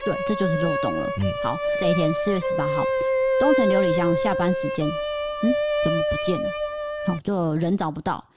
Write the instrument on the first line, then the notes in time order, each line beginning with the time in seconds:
violin
0.00 C#5
1.21 D5
2.41 C5
4.79 D5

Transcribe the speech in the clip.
对，这就是漏洞了。嗯，好，这一天四月十八号，东城琉璃香下班时间，嗯，怎么不见了？好，就人找不到。